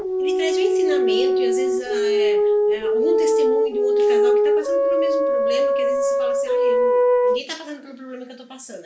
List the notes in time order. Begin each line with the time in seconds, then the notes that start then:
0.00 F#4
1.85 G#4
2.80 A4
3.71 G#4
4.62 C#5
6.47 B4